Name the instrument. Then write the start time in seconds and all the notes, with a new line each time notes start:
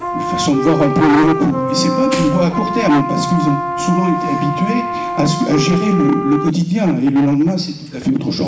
trombone
0.00 F4
0.51 G4
1.49 C4
2.52 F4
5.50 G4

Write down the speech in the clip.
une façon de voir un peu le long cours. Et c'est pas une voie à court terme, parce qu'ils ont souvent été habitués à, gérer le, quotidien, et le lendemain, c'est tout à fait autre chose.